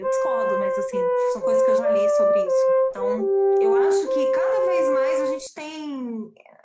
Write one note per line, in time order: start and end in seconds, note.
0.01 0.91 C5
0.91 1.37 B4
1.40 1.82 C5
1.82 2.45 D5
2.45 2.91 C5
2.96 3.18 B4
3.18 4.05 G4
4.05 5.41 C5